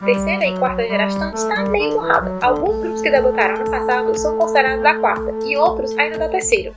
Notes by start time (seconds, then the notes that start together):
0.00 G3
0.43 F#3
0.88 G3
1.31 A3
1.54 G3
1.77 D3
1.99 E3
2.21 F#3
2.43 D3
2.66 A3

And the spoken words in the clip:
terceira e quarta geração está meio borrada. Alguns grupos que debutaram no passado são considerados da quarta e outros ainda da terceira.